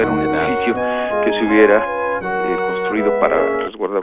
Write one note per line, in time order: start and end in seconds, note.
0.00 0.35 D#4
0.00 1.09 F#4
0.00 0.73 A#4
0.00 0.74 F#5
0.35 0.72 C#4
0.73 1.10 B3
0.73 1.47 D#5
0.73 2.21 G#5
1.09 1.46 G#3
1.09 1.27 F4
1.27 1.46 D#4
1.46 2.20 C#4
1.46 2.22 F4
1.46 1.86 C#5
1.86 2.21 B4
2.21 2.94 F#3
2.21 2.95 F#4
2.21 2.95 A#4
2.21 2.95 F#5
2.94 3.31 G#3
2.94 3.32 B3
2.94 3.68 G#4
2.94 3.68 E5
3.33 3.68 A#3
3.33 3.68 C#4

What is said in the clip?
era un edificio que se hubiera eh, construido para resguardar